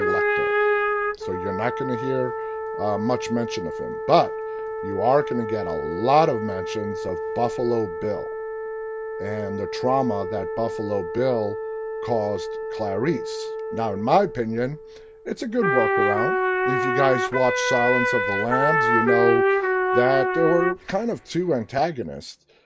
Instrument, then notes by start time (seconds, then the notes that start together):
trumpet
0.00 G#4
1.20 A4
15.61 G4
16.15 F#4
17.32 B4
18.50 A4
19.06 G4
19.62 F#4